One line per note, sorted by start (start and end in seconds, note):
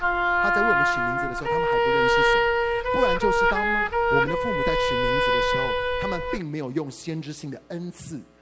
0.00 1.41 F4
1.44 2.84 A#4
2.84 3.19 B4
3.20 3.54 A#4
3.54 3.89 G#4
3.91 4.26 A#4
4.26 6.38 B4